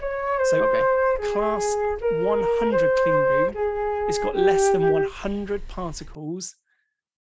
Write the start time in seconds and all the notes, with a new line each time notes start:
0.00 C#5
0.38 C5
1.18 G#4
2.01 A#4
2.71 C5
3.54 G#4
4.32 G4